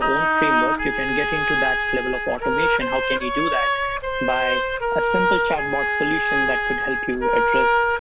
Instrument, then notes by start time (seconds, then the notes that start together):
oboe
0.00 D#4
0.78 G#4
2.40 A#4
2.80 C5
3.20 C#5
4.02 C5
4.80 A#4
5.56 G#4
7.20 A#4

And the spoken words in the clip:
own framework, you can get into that level of automation. How can you do that? By a simple chatbot solution that could help you address